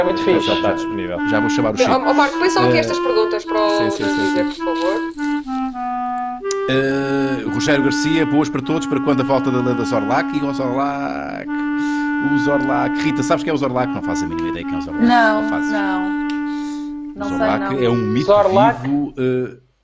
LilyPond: \new Staff \with { instrumentName = "clarinet" } { \time 4/4 \tempo 4 = 105 e'2 d'4 c'8 d'8 | e'4 f'4 e'4 d'4 | e'4 d'8 c'8 b4~ b16 g'8. | cis'4 d'2 cis'4~ |
cis'1 | d'1 | cis'8 d'8 e'8 cis'8 d'2~ | d'2 cis'4 fis'4 | }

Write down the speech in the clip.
é muito fixe. Disponível. Já vou chamar o Chico. Oh, Marco, põe só aqui uh, estas perguntas para o sim, sim, dizer, por favor. Uh, Rogério Garcia, boas para todos, para quando a volta da lenda Zorlac e o Zorlac. O Zorlac. Rita, sabes quem é o Zorlac? Não faz a mínima ideia quem é o Zorlac. Não, não. não. não Zorlac sei, não. é um mito Zorlac. vivo. Uh,